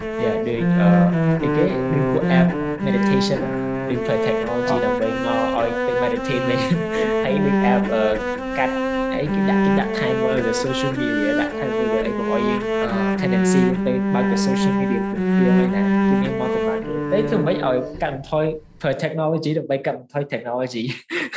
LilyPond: \new Staff \with { instrumentName = "cello" } { \time 4/4 \tempo 4 = 107 a4 f4 e8 d8 c4 | f8 d8 g4 c4 a4 | b4 c'4 b4 c'4 | a4 g4 a8 b8 c'4~ |
c'8 g4 a4 b8 c'8 d'8~ | d'8 a4 gis4 a8 g8 fis8~ | fis8 g2~ g8 fis4 | g4 a4 d2 | }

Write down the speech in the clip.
yeah ដូចអឺ អីគេដូចពួក app meditation อะ ដូចប្រើ technology អ่าដើម្បីមកឲ្យទៅ meditate វិញ ហើយដូច app អឺ កាត់ អីគេដាក់គេដាក់ timer លើ social media ដាក់ timer លើអីកុំឲ្យយើងអឺ tendency យើងទៅបើកទៅ social media ភ្លាមភ្លាមអីណាគេមានមកកំណត់គេតែធ្វើម៉េចឲ្យកាត់បន្ថយ ប្រើ technology ដើម្បីកាត់បន្ថយ technology